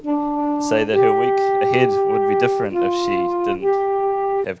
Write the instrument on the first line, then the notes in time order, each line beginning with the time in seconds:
saxophone
0.00 D4
0.89 G4
2.67 F4
3.57 G4